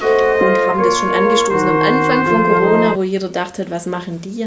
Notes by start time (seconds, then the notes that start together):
0.00 A3 F#4 C5 D#5
0.39 F4
0.77 A#3 A#4 C#5
1.49 D#3 F#4 C5
2.25 F3 F4 A4
2.62 D#4